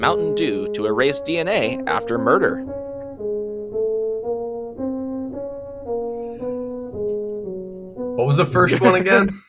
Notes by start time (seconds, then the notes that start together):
0.00 G#3
1.04 C#4
1.62 C4
1.86 A#3
2.12 C4
2.66 C#4
3.17 G#3
3.71 A3
4.22 A#3
4.77 C4
5.32 C#4
5.85 A#3
6.39 B3
6.93 G#3
7.43 F#3
7.96 B3
8.51 B2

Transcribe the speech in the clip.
Mountain Dew to erase DNA after murder. What was the first one again?